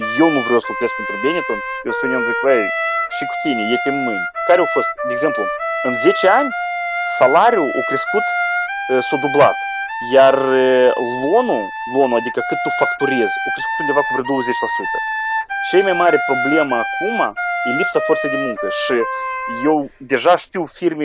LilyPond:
\new Staff \with { instrumentName = "trumpet" } { \time 4/4 \tempo 4 = 97 d''4 c''2 ais'4 | e''4 f''2 e''4 | d''4 e''4. f''4. | e''4 f''4 g''2 |
a''1 | f''4 g''4 a''4 ais''4 | a''4 g''4 f''4 g''4 | f''4 dis''4 d''8. c''4~ c''16 | }